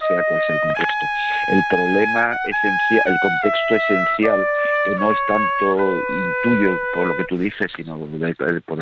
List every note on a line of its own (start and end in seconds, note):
0.00 0.74 D#5
0.74 2.28 G#5
2.30 2.49 F#5
2.51 3.06 G#5
3.06 3.42 F#5
3.42 4.19 E5
4.22 4.98 D5
4.98 5.74 C#5
5.77 7.31 B4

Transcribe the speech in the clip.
sea cual sea el contexto. El problema esencial, el contexto esencial, que no es tanto intuyo por lo que tú dices, sino por